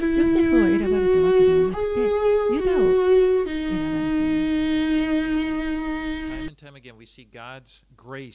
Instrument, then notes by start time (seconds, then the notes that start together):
viola
0.00 E4
0.83 F#4
1.73 G#4
2.59 F#4
3.45 D#4